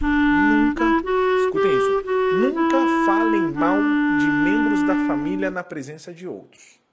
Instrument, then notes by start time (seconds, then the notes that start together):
clarinet
0.01 D4
0.76 E4
1.03 F#4
1.52 G4
2.03 F#4
2.52 E4
3.52 D4